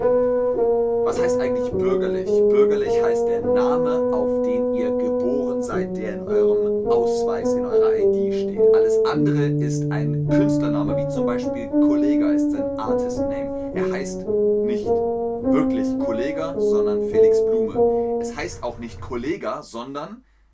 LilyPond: \new Staff \with { instrumentName = "tuba" } { \time 4/4 \tempo 4 = 105 b4 ais4 b4 fis4 | gis4 ais4 b2~ | b2 fis4 gis4 | ais4 b8 a8 g4 a4 |
d2 d'4 cis'8 b8 | cis'8 d'4. cis'8 b8 cis'4 | fis4 gis4 ais4 c'4 | cis'4 gis4 a4 ais4 | }